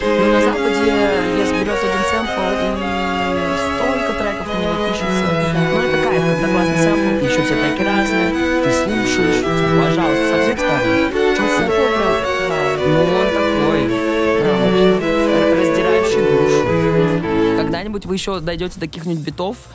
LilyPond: <<
  \new Staff \with { instrumentName = "violin" } { \time 4/4 \tempo 4 = 108 c''4 f''4. fis''16 gis''16 fis''4~ | fis''4 f''4 e''2 | dis''4 e''4 fis''4 gis''4~ | gis''4 fis''4 g''4 fis''8 e''8 |
fis''4 e''4 fis''4 g''4 | fis''4 e''4 fis''8 e''8 d''4~ | d''4 cis''4 d''4 e''8 d''8 | cis''4 b'2 a'4 | }
  \new Staff \with { instrumentName = "violin" } { \time 4/4 gis'2. cis''4 | dis''4 cis''2. | b'1~ | b'1~ |
b'8 a'8 g'4 c''4 b'4 | a'8 b'8 cis''2 b'4~ | b'4 a'2 b'4~ | b'8 a'4. gis'4 e'4 | }
  \new Staff \with { instrumentName = "viola" } { \time 4/4 dis'4 cis'4 dis'4 ais'4 | gis'1~ | gis'2 fis'4. e'8~ | e'4 dis'4 e'2 |
dis'4 e'2 d'8 e'8 | fis'8 gis'8 a'8 g'8 fis'2 | e'2 fis'4 e'4~ | e'8 fis'16 g'16 fis'4 e'8 d'8 cis'4 | }
  \new Staff \with { instrumentName = "cello" } { \time 4/4 gis4 cis'4 c'4 ais4 | c'4 cis'2. | gis4 fis8 e4 dis8 e8 fis8 | e8 g8 b8 a8 g8 a8 b4 |
b,4 e4 a4 b8 cis'8 | d'4 a4 ais4 b8 a8 | gis4 a4 fis4 gis4 | a4 d4 e4 a,4 | }
>>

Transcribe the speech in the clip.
Но на Западе если берется один сэмпл, и столько треков на него пишется. Да. Но это кайф, когда классный сэмпл, и еще все треки разные. Ты слушаешь, тебе, пожалуйста, со всех сторон. Чё, Ну, сэмпл прям вау, это ну, он такой, прям мне очень нравится. раздирающий душу. Да. Когда-нибудь вы еще дойдете до каких-нибудь битов